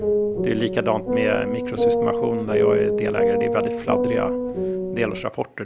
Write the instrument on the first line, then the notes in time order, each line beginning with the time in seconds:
tuba
0.00 G#3
0.36 F#3
1.06 B3
1.77 A#3
2.48 G#3
3.15 A#3
3.86 B3
4.54 F#3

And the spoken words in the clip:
Det är likadant med mikrosystemation där jag är delägare. Det är väldigt fladdriga delårsrapporter.